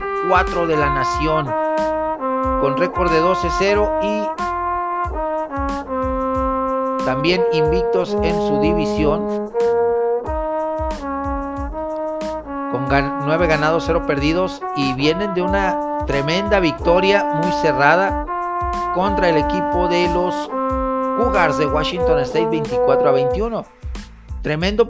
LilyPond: \new Staff \with { instrumentName = "trombone" } { \time 4/4 \tempo 4 = 82 g'4 f'4 dis'4 c'4 | f'4 dis'4 f'4 dis'8 cis'8 | c'2 ais4 gis4~ | gis4 ais4 dis'4 cis'4 |
dis'4 cis'2. | fis'8 e'8 d'4 e'4 d'4~ | d'4 f'4 d'2 | c'2 b8 a8 b4 | }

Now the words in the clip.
4 de la nación, con récord de 12-0 y también invictos en su división, con 9 ganados, 0 perdidos y vienen de una tremenda victoria muy cerrada contra el equipo de los Cougars de Washington State 24 a 21. Tremendo